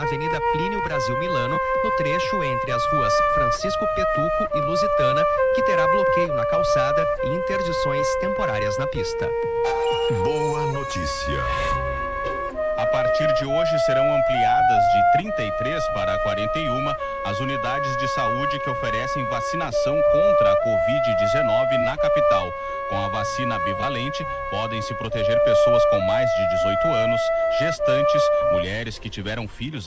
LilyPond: \new Staff \with { instrumentName = "flute" } { \time 4/4 \tempo 4 = 67 ais'4 c''2 d''4 | dis''4 d''4 c''4 d''4 | c''2 ais'2 | cis''2 dis''4 e''4 |
fis''8 f''8 dis''2 cis''4~ | cis''2 d''4 e''4~ | e''8 d''8 cis''2. | d''4 e''2 d''4 | }